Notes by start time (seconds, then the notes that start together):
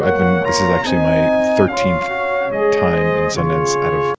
0.00 A#3 F#4 C#5 F#5
0.43 F4 A#5
0.85 C4 D#4 D#5 G#5
1.66 C#4 F4 C#5 F5
2.09 F#4
2.50 G#3 G#4 D#5
2.92 C5
3.34 C#3 F4 G#4 C#5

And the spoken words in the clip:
I've been. This is actually my thirteenth time in Sundance out of